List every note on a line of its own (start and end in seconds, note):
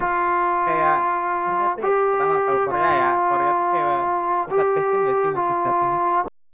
0.00 1.77 F4
1.82 2.69 G4
2.69 4.49 F4
4.50 5.35 G4
5.35 6.24 F4